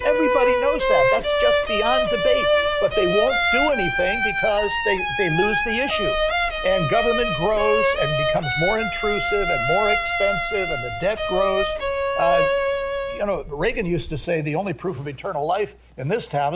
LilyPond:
\new Staff \with { instrumentName = "violin" } { \time 4/4 \tempo 4 = 145 b'2 c''4 d''4 | dis''4 d''2 dis''4 | f''4 g''2 ais''4 | gis''2~ gis''16 dis''4 f''8 dis''16~ |
dis''2~ dis''16 cis''4 dis''8.~ | dis''16 fis''4 f''2~ f''8.~ | f''2. dis''4~ | dis''8 cis''2.~ cis''8 | }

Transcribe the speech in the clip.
Everybody knows that. That's just beyond debate. But they won't do anything because they, they lose the issue. And government grows and becomes more intrusive and more expensive, and the debt grows. Uh, you know, Reagan used to say the only proof of eternal life in this town